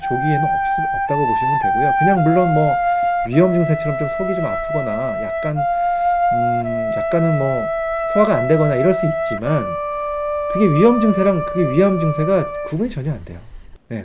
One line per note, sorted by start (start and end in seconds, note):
0.00 1.07 G5
1.07 1.62 A5
1.62 2.16 G5
2.16 3.27 F5
3.31 5.53 E5
5.54 6.63 F5
6.63 9.40 E5
9.42 12.76 D5